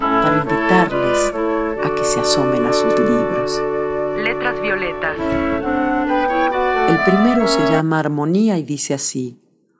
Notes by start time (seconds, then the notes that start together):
0.00 A2 C#4 E4 A4
0.21 D4 B4
0.44 A3 E4 A4 C#5
0.86 G#3 F4 B4 D5
1.31 A3 E4 A4 C#5
1.75 D3 F#4 D5
5.16 C#4 E4 E5
5.61 C4 D4 F#5
6.06 B3 B4 G5
6.28 E4 C#5
6.49 F#4 D5 F#5
6.73 A3
6.95 G#3 B3 E5
7.38 A#3 C#4 C#5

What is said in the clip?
para invitarles a que se asomen a sus libros. Letras violetas. El primero se llama Armonía y dice así,